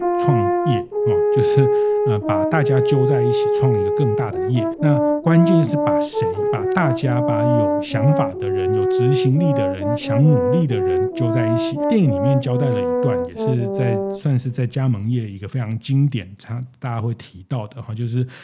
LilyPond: \new Staff \with { instrumentName = "horn" } { \time 4/4 \tempo 4 = 135 f'2 gis'2~ | gis'4 dis'8. gis'2~ gis'16~ | gis'4.~ gis'16 fis'8 e'8 d'4 e'16~ | e'8. d'4 a'8 gis'8 fis'8 e'8 d'16~ |
d'4.~ d'16 cis'4 fis'4~ fis'16~ | fis'4 cis'4 d'8 cis'8 b4 | fis'4 e'4. d'8 cis'4 | b2 a8 g4. | }